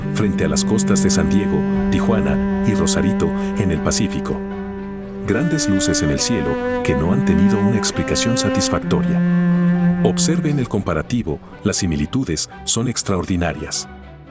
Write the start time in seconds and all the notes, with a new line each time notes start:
0.00 G3
5.30 D4
6.17 B3
7.03 G3
7.93 C4
8.82 F3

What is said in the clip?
frente a las costas de San Diego, Tijuana y Rosarito en el Pacífico. Grandes luces en el cielo que no han tenido una explicación satisfactoria. Observe en el comparativo, las similitudes son extraordinarias.